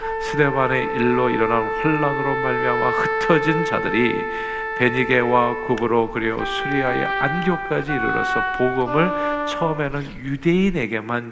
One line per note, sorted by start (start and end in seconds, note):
0.00 6.38 A4
6.38 7.85 G4
7.86 8.85 F#4
8.85 9.83 D4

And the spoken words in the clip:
스데반의 일로 일어난 혼란으로 말미암아 흩어진 자들이 베니게와 구브로 그리고 수리아의 안교까지 이르러서 복음을 처음에는 유대인에게만